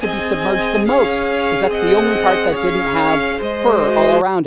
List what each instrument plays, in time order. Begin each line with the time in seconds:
0.00 cello C4, viola G#4, violin D#5 G#5
0.85 cello C#4, violin C#5 F5
1.67 cello C4, violin D#5 F#5
2.50 cello C#4, violin C#5 F5
3.37 cello G#3, violin C5 D#5
3.83 viola F#4